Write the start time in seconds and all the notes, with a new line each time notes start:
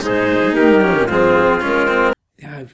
0.00 G#3 D#4 G#4 C5
0.53 D#3 G4 A#4
0.82 C#4
1.07 F3 C4 F4 G#4
1.61 G#3 C#4 A#4
1.87 C4